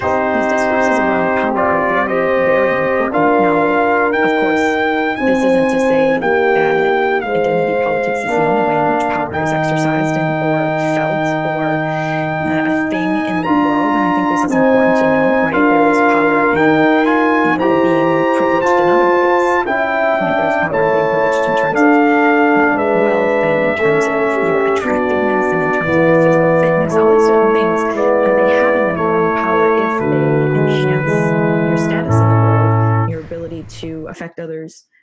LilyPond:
<<
  \new Staff \with { instrumentName = "trumpet" } { \time 4/4 \tempo 4 = 58 c''4. d''8 dis''4 f''4 | g''4 gis''4 g''4 f''4~ | f''4 g''2.~ | g''8 gis''8 ais''4 gis''4 f''4 |
g''8 gis''8 ais''4 a''4 g''4 | a''4 f''4 e''2 | d''2 cis''4 d''4 | cis''4 b'2 a'4 | }
  \new Staff \with { instrumentName = "horn" } { \time 4/4 g'2 c''4 ais'4~ | ais'4 c''4 g'4 c''4 | ais'1~ | ais'2 c''4 ais'4~ |
ais'4 c''2 e''4 | cis''4 a'4 b'4 a'8 g'8 | fis'4 e'2.~ | e'4 fis'4 e'2 | }
  \new Staff \with { instrumentName = "trombone" } { \time 4/4 dis'4. f'8 g'4 f'4 | dis'1 | d'4 dis'2.~ | dis'4 f'4 dis'4 f'4 |
dis'8 f'8 g'4 f'4 e'8 d'8 | e'4 d'2 cis'4 | d'4 b4 a4 b4 | a4. gis16 fis16 gis4 cis'4 | }
  \new Staff \with { instrumentName = "tuba" } { \time 4/4 c'2. d'4 | dis'4 c'4 ais4 gis4 | ais4 dis2. | dis'4 d'4 c'4 d'4 |
dis'4 e'4 f'4 cis'4 | a4 d'4 gis4 a4 | b4 e4 a4 gis4 | a4 d4 e4 a,4 | }
>>